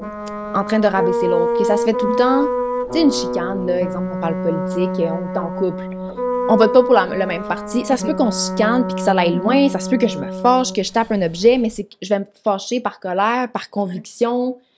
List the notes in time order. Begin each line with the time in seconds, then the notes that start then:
0.00 G#3
0.95 A#3
1.90 B3
2.87 B2
3.79 F#3
6.14 B3
7.05 G#3
7.98 F#3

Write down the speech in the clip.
en train de rabaisser l'autre, que ça se fait tout le temps, tu sais, une chicane, là, exemple, on parle politique, euh, on est en couple, on vote pas pour la- le même parti, ça se peut qu'on se chicane puis que ça aille loin, ça se peut que je me fâche, que je tape un objet, mais c'est que je vais me fâcher par colère, par conviction.